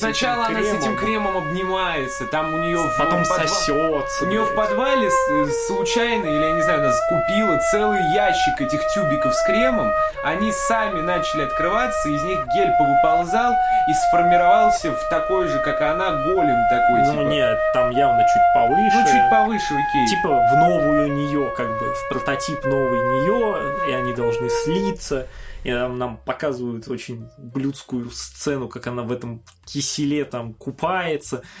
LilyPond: \new Staff \with { instrumentName = "flute" } { \time 4/4 \tempo 4 = 77 cis''2. dis''4~ | dis''4 cis''4 c''4 ais'4 | dis''4 e''4 fis''4 dis''4 | e''8 dis''8 cis''4 dis''2 |
f''4 fis''4 f''4 dis''4~ | dis''4 f''4 dis''4 f''4 | g''4 gis''4 f''8 dis''8 cis''4~ | cis''4 c''4 cis''4 ais'4 | }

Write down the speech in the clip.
Сначала она с этим кремом обнимается, там у нее потом в подва... сосется. У нее в подвале случайно, или я не знаю, она купила целый ящик этих тюбиков с кремом. Они сами начали открываться, из них гель повыползал и сформировался в такой же, как она, голем такой. Ну типа. нет, там явно чуть повыше. Ну чуть повыше, окей. Типа в новую нее, как бы в прототип новой нее, и они должны слиться и нам, нам показывают очень блюдскую сцену, как она в этом киселе там купается,